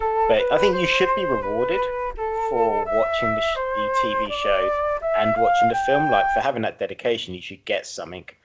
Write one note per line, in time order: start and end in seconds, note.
0.00 0.36 A4
0.38 0.72 B4
0.72 1.41 C5
1.41 2.12 B4
2.17 2.85 A4
2.85 3.55 E5
3.55 4.27 C5
4.28 5.00 D5
5.01 5.35 E5
5.35 5.71 F5
5.72 6.42 G5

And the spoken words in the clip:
But I think you should be rewarded for watching the, sh- the TV show and watching the film. Like for having that dedication, you should get something.